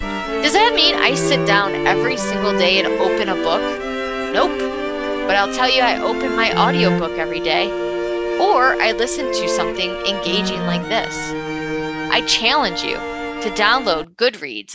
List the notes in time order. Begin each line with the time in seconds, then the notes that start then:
0.00 G3 D4 A#4 E5
0.24 A3 C#4 A4
0.54 A#3 D4 D5
0.82 G4
1.07 E3 E4 C#5
1.61 D3 F4 A4 D5
2.15 G3 G4 B4
2.70 A3 E4 A4 C5
3.00 F4
3.23 B3 E4 G4 D5
3.49 D4
3.77 C4 E5
4.31 D4 D5
4.57 C4
4.71 D4
4.85 B3
5.39 C4 D#5
5.92 A3 F4 F5
6.48 F3 F4 A4
7.02 A#3 A#4 D5
9.17 A3 C5
9.70 A#3 A#4 D5
10.26 F#3 A#3 D#5
10.55 F3
10.81 D#3 D#4 F#5
11.34 G5
12.43 A#3 D4 F5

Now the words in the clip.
Does that mean I sit down every single day and open a book? Nope. But I'll tell you, I open my audiobook every day or I listen to something engaging like this. I challenge you to download Goodreads.